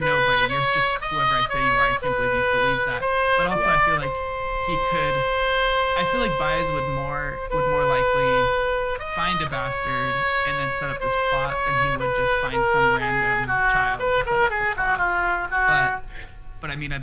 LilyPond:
\new Staff \with { instrumentName = "oboe" } { \time 4/4 \tempo 4 = 120 b'4 cis''4 dis''4 cis''4 | b'2 c''4 d''4 | c''1~ | c''2. b'4~ |
b'2 dis''4 cis''4~ | cis''2 c''4 cis''4 | b'4 ais'4 gis'4 fis'4 | b'8 ais'8 gis'8 fis'8 f'4 fis'4 | }